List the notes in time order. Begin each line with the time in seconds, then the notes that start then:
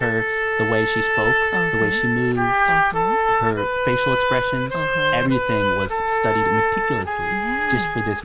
0.00 A4
2.36 G4
2.93 A4
3.56 B4
4.70 C5
5.29 B4
5.89 A4
7.05 G#4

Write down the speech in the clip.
her, the way she spoke, the way she moved, her facial expressions, everything was studied meticulously Yeah. just for this